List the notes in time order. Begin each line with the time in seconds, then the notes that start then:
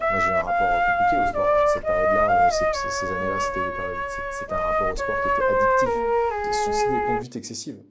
0.00 E5
0.46 F5
1.33 D5
1.83 D#5
2.28 F5
2.50 D#5
2.73 C#5
4.48 D#5
4.97 C#5
5.40 C5
5.85 A#4
6.30 G#4